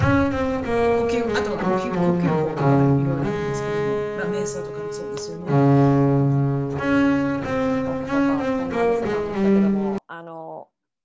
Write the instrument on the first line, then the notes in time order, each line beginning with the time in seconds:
double bass
0.00 C#4
0.31 C4
0.64 A#3
1.27 G#3
1.62 F#3
1.94 F3
2.26 D#3
2.60 C#3
3.23 G#3
5.48 C#3
6.78 C#4
7.44 C4
8.07 C#4
8.38 C4
8.71 A#3
9.04 G#3
9.34 G3